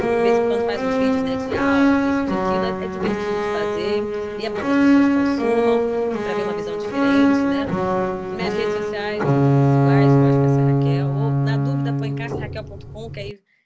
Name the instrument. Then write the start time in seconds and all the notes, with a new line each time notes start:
double bass
0.00 A#3
0.75 C4
1.54 C#4
2.27 F#3
3.06 G#3
4.62 C#4
5.38 A#3
6.14 G#3
6.91 C#4
7.70 F#3
8.44 G#3
9.23 C#3